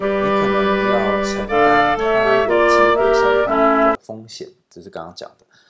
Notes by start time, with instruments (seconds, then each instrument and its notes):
0.00 bassoon G3, clarinet G4, oboe B4, flute D5
1.48 bassoon D3, clarinet A4, oboe D5, flute F5
1.96 bassoon A3, oboe C#5
2.02 flute E5
2.23 clarinet G4
2.46 bassoon A#3, clarinet F4, flute D5, oboe D5
2.95 clarinet G4, oboe A#4, flute E5
3.23 flute D5
3.46 bassoon A3, clarinet C#4, oboe E4, flute E5